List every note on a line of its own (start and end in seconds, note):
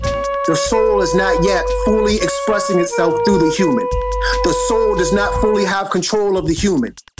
0.00 0.69 C#5
0.69 2.12 B4
2.18 2.88 C#5
2.88 3.56 A#4
3.56 5.70 B4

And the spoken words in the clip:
The soul is not yet fully expressing itself through the human. The soul does not fully have control of the human.